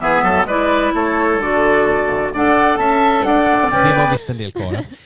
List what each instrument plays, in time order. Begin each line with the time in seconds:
0.00 bassoon E3, clarinet B3, oboe G#4, flute E5
0.22 bassoon F#3, oboe A4
0.44 bassoon G#3, clarinet E4, oboe B4, flute D5
0.94 bassoon A3, oboe A4, flute C#5
1.37 bassoon D3, clarinet F#4, flute D5
2.33 bassoon D4, clarinet A4, oboe D5, flute F#5
2.77 bassoon C#4, oboe E5, flute A5
3.23 bassoon D4, oboe D5, flute F#5
3.70 bassoon C#4, clarinet B4, flute G5
3.94 bassoon B3